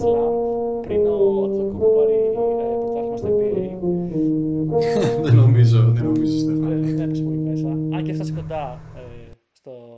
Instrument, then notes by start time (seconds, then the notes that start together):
tuba
0.00 A#3
0.89 G#3
1.15 G3
1.79 A3
2.35 A#3
3.23 G#3
3.52 F#3
3.82 F3
4.10 D#3
4.71 A#3
5.27 A#2
5.99 D#3